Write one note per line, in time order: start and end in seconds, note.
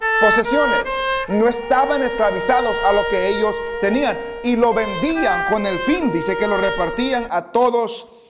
0.00 0.43 A4
0.44 0.84 A#4
0.84 1.27 C5
1.28 4.70 A#4
4.70 5.13 C5
5.14 5.56 G4
5.56 5.99 C5
6.00 7.29 A#4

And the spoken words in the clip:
posesiones, no estaban esclavizados a lo que ellos tenían y lo vendían con el fin, dice que lo repartían a todos